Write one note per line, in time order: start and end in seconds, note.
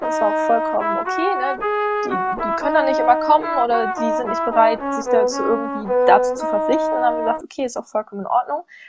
0.02 0.79 D#4
0.79 1.05 E4
1.05 1.59 F#4
1.61 2.10 G#4
2.10 2.37 F#4
2.39 2.61 E4
2.61 3.41 D#4
3.41 3.68 E4
3.72 3.97 F#4
3.97 4.23 D#4
4.26 4.52 E4
4.52 4.78 D#4
4.79 5.04 C#4
5.04 5.30 B3
5.30 5.83 C#4
5.87 6.38 B3
6.38 7.41 D#4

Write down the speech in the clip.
Und das war auch vollkommen okay. Ne? Die, die können dann nicht immer kommen oder die sind nicht bereit, sich dazu irgendwie dazu zu verpflichten. Und dann haben wir gesagt, okay, ist auch vollkommen in Ordnung.